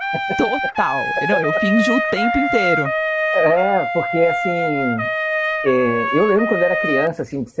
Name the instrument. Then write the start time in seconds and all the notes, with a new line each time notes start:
trumpet
0.00 G5
0.74 G#5
1.43 D#5
2.15 F5
2.85 D#5
3.56 F5
4.98 D#5
5.66 C#5
6.37 D#5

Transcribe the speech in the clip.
Total. Não, eu finjo o tempo inteiro. É, porque assim, é, eu lembro quando era criança, assim,